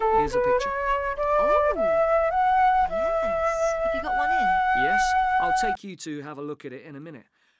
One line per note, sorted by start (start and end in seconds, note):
0.00 0.29 A4
0.31 0.58 B4
0.58 1.16 C#5
1.16 1.74 D5
1.75 2.30 E5
2.30 2.87 F#5
2.88 4.03 E5
4.03 5.75 F#5